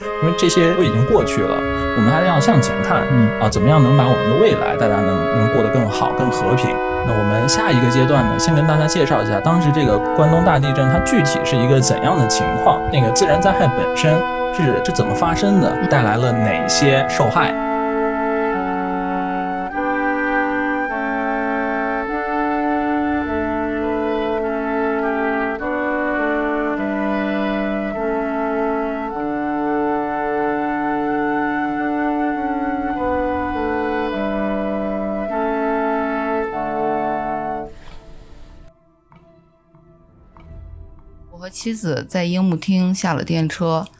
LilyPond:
<<
  \new Staff \with { instrumentName = "flute" } { \time 4/4 \tempo 4 = 51 dis''4 e''2 dis''4 | e''4 fis''4 gis''2 | fis''4 e''4 fis''4 g''8. fis''16~ | fis''4.~ fis''16 e''2 fis''16~ |
fis''8. g''2 fis''4 e''16~ | e''4.~ e''16 d''4 e''4~ e''16~ | e''8. fis''2.~ fis''16~ | fis''4 e''2 fis''4 | }
  \new Staff \with { instrumentName = "oboe" } { \time 4/4 c''4 cis''2 c''4 | cis''4 b'2.~ | b'8 a'8 g'4 c''4 b'4~ | b'4~ b'16 a'8 gis'4 a'4~ a'16~ |
a'8. g'4 a'2~ a'16~ | a'16 b'8 a'8 g'8 fis'4 b'4 a'16~ | a'1 | b'2 a'2 | }
  \new Staff \with { instrumentName = "clarinet" } { \time 4/4 gis'2 ais'4 gis'4~ | gis'4 fis'4 e'2 | dis'4 e'2.~ | e'8. dis'4 b4 cis'4~ cis'16~ |
cis'8. d'4 a4 d'4~ d'16~ | d'8. cis'4 d'2 cis'16~ | cis'8. d'2.~ d'16~ | d'2 cis'4 a4 | }
  \new Staff \with { instrumentName = "bassoon" } { \time 4/4 gis4 cis'4 g4 gis4 | cis'4 dis'4 e'2 | b4 c'8 b8 a4 b4~ | b8. b,4 e4 a4 fis16~ |
fis8. b4 cis'4 d'4 a16~ | a4.~ a16 b8 a8 g4 a16~ | a8. d2~ d16 d'8 cis'8 | b8 a8 g4 a4 d4 | }
>>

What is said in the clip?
因为这些都已经过去了，我们还是要向前看，嗯啊，怎么样能把我们的未来大家能能过得更好、更和平？那我们下一个阶段呢，先跟大家介绍一下当时这个关东大地震它具体是一个怎样的情况，那个自然灾害本身是是怎么发生的，带来了哪些受害。我和妻子在樱木町下了电车，